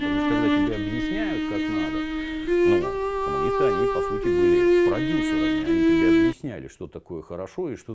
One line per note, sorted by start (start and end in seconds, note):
0.00 0.71 D4
0.71 2.47 D#4
2.47 2.81 F4
2.81 4.22 G4
4.23 4.93 F4
4.93 5.63 D#4
5.66 6.33 E4